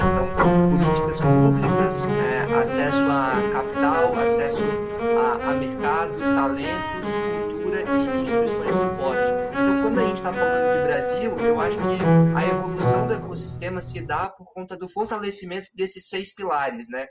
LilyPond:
\new Staff \with { instrumentName = "double bass" } { \time 4/4 \tempo 4 = 145 fis4 f4 dis4 cis4 | fis4 gis4 ais8 c'8 cis'4 | gis4 cis'8 b8 ais4 gis4 | ais4 c'4 gis4 cis'4 |
dis'4 gis2 cis'8 c'8 | ais8 gis8 fis4 b4 cis'4 | fis4 b2~ b8 ais8 | gis8 fis8 e4 fis4 b,4 | }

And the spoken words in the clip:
Então, políticas públicas, é, acesso a capital, acesso a, a, mercado, talentos, cultura e instituições de suporte. Então, quando a gente está falando de Brasil, eu acho que a evolução do ecossistema se dá por conta do fortalecimento desses seis pilares, né?